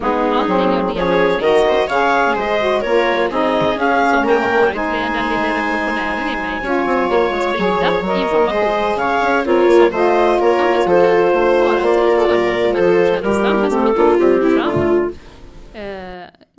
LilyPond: <<
  \new Staff \with { instrumentName = "clarinet" } { \time 4/4 \tempo 4 = 127 gis'2 cis''4 dis''4 | f''4 dis''4 cis''4 dis''4 | f''4 g''4 gis''2~ | gis''2. cis''4~ |
cis''4 dis''2 f''4 | cis''4 dis''4 cis''4 c''4~ | c''4 d''2 c''4 | ais'4 a'4 g'4 f'4 | }
  \new Staff \with { instrumentName = "viola" } { \time 4/4 dis'2 gis'4 ais'8 c''8 | cis''4 c''4 ais'4 gis'4~ | gis'4 ais'4 c''2~ | c''2 cis''2~ |
cis''2 c''4 cis''4 | f'4 c''4 ais'4 a'4 | c''4. ais'16 a'16 ais'4 a'4 | g'4. f'4 e'8 f'4 | }
  \new Staff \with { instrumentName = "saxophone" } { \time 4/4 b4 c'4 cis'4 fis'4 | gis'4. fis'8 f'4 dis'4 | cis'2 dis'2~ | dis'2 f'2 |
gis'4 ais'4 gis'2 | ais'4 f'2.~ | f'1~ | f'8 e'16 d'16 c'8 d'8 g8 c'16 ais16 a4 | }
  \new Staff \with { instrumentName = "bassoon" } { \time 4/4 gis4 fis4 f4 dis4 | cis4 gis4 ais4 c'4 | cis'4 ais4 gis2~ | gis2 cis'8 c'8 ais8 gis8 |
fis8 f8 fis8 dis8 gis4 cis8 cis'8 | c'8 ais8 a4 ais4 f4 | a4 ais4 ais,4 f4 | g4 a8 ais8 c'4 d4 | }
>>